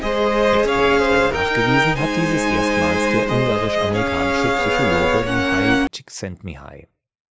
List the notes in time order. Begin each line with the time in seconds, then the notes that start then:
0.00 G#3 G#4 C5 D#5
0.64 C#4 C#5 F5
0.99 C5
1.31 D#4 A#4 G5
1.95 G#3 C5 G#5
3.28 G#4 D#5
3.92 C#4 C#5 F5
4.57 B3
5.23 A#3 C#4 F#5